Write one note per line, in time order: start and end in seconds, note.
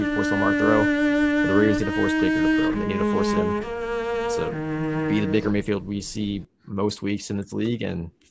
0.00 1.81 D4
1.81 2.71 D#4
2.73 3.62 G#3
3.62 4.51 A#3
4.51 5.42 D#3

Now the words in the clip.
You force Lamar to throw. Well, the Ravens need to force Baker to throw. They need to force him to be the Baker Mayfield we see most weeks in this league and